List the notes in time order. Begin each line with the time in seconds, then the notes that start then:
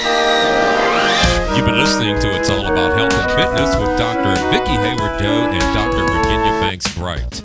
0.00 D#3 A#3 G4 D#5
1.17 F3 G#4
1.45 G3 D#4 A#4
2.02 G#3 G#4 B4
2.35 E4
2.61 A#3 D#4 F#4 C#5
2.91 C#4
3.20 B3 D#5
3.50 C#4 E5
3.77 D#4 B4 F#5
4.08 C#4 E4
4.37 D#4 F#4
4.66 B3 D#4
4.95 E4 G#5
5.25 D4
5.52 C#4 C#5
5.82 B3
6.12 A3 A5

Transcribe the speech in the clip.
You've been listening to It's All About Health and Fitness with Dr. Vicki Haywood Doe and Dr. Virginia Banks Bright.